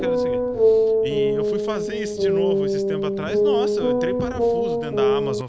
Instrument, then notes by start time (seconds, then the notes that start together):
tuba
0.00 B3
0.55 A3
1.09 G#3
2.16 G3
3.27 G#3
3.80 B3
4.36 A#3
4.91 G#3